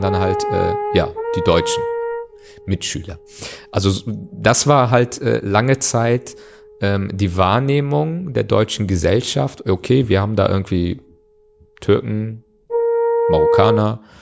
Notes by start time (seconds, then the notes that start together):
0.00 G#4
1.15 A#4
2.29 G#4
12.69 A#4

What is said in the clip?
dann halt, äh, ja, die Deutschen Mitschüler. Also das war halt äh, lange Zeit ähm, die Wahrnehmung der deutschen Gesellschaft, okay, wir haben da irgendwie Türken, Marokkaner,